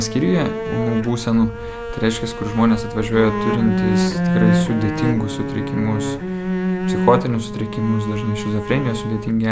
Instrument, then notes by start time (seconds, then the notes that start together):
cello
0.00 A3
1.05 A#3
3.12 G#3
3.59 F#3
4.13 F3
4.68 D#3
5.16 C#3
6.20 F#3
7.22 G#3